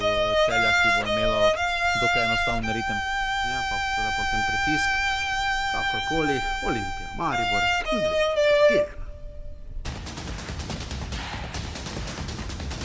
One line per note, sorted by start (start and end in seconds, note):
0.00 0.50 D#5
0.50 1.02 F5
1.06 1.56 D#5
1.56 2.61 F5
2.62 7.31 G5
7.31 7.83 F5
7.85 8.35 D#5
8.35 8.87 D5